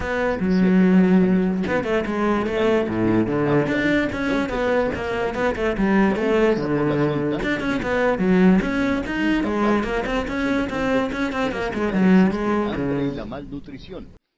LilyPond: \new Staff \with { instrumentName = "cello" } { \time 4/4 \tempo 4 = 146 b4 fis2. | b8 a8 gis4 a4 a,4 | d4 d'4 cis'4 b4 | ais4 b8 a8 g4 a4 |
d2 d'8 cis'8 b4 | fis4 cis'4 dis'4 gis4 | ais8 c'8 cis'4 c'4 cis'8 c'8 | ais8 gis8 fis4 gis4 cis4 | }